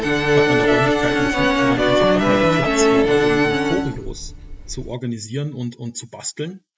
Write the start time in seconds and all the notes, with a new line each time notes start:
0.00 D3 D4 A4 F#5
0.46 D4
0.67 E5
0.92 F#5
1.13 C#4
1.32 B3 C#4 C#5
1.55 A#3
1.76 B3 D4 F#4 D5
2.02 F#3
2.18 G3 B4 E5
2.42 E3
2.63 A3 C#4 A4
3.04 D3 D4 F#5
3.49 C#4